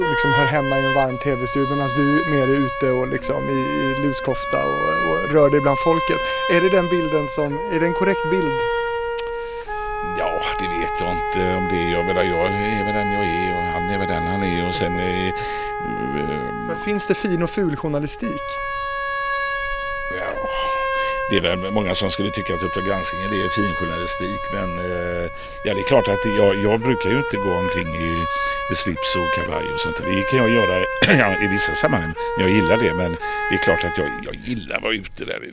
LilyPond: \new Staff \with { instrumentName = "oboe" } { \time 4/4 \tempo 4 = 56 ais'8 c''8 cis''2 c''4 | cis''4 c''2 ais'4~ | ais'4 gis'2.~ | gis'1~ |
gis'4 cis''2 c''4 | cis''1 | b'4 ais'8 b'8 cis''4 c''8 ais'8 | c''4 gis'4 ais'4 gis'4 | }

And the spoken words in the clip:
och liksom hör hemma i en varm tv-studio medan du mer är ute och liksom i, i luskofta och, och rör dig bland folket. Är det den bilden som, är det en korrekt bild Ja, det vet jag inte om det är. Jag, menar, jag är väl den jag är och han är väl den han är. Och sen är, Men finns det fin och ful journalistik? Ja, det är väl många som skulle tycka att Uppdrag granskning är fin journalistik. Men eh, ja, det är klart att jag, jag brukar ju inte gå omkring i, i slips och kavaj och sånt. Det kan jag göra ja, i vissa sammanhang när jag gillar det. Men det är klart att jag, jag gillar att vara ute där.